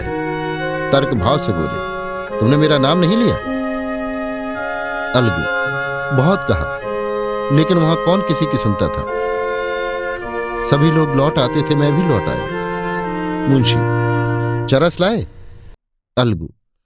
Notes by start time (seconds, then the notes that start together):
0.00 D#3 F#4 A#4 F#5
0.58 C5
1.14 F3 G#4 C#5 F5
1.72 F#3
2.28 G#3 C5 D#5
3.44 C4 D#5
4.54 C#4 F5
5.11 C#5
5.41 C5
5.65 C#3 C#5
6.79 G#3 C5 D#5
9.06 A3 F4 F5
10.21 A#3 A#4 D5
11.34 D#3 G4 C5
12.47 F3 F4 A4
13.02 D#4
13.58 A#2 D4 F4 A#4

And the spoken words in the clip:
है? तर्क भाव से बोले, तुमने मेरा नाम नहीं लिया? अलगू, बहुत कहा, लेकिन वहाँ कौन किसी की सुनता था? सभी लोग लौट आते थे, मैं भी लौट आया। मुंशी चरस लाए, अलगू।